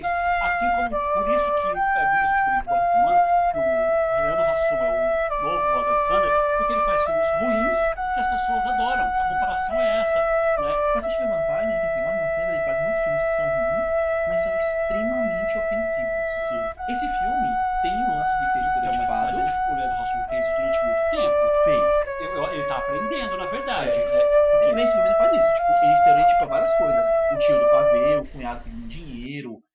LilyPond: \new Staff \with { instrumentName = "flute" } { \time 4/4 \tempo 4 = 68 f''4 d''4 g''4 f''4 | e''2 d''2 | e''4 fis''2 e''4 | d''8 e''2.~ e''8~ |
e''2. fis''4~ | fis''2. e''4 | d''4 cis''2 d''4 | e''4 f''4 e''4 d''4 | }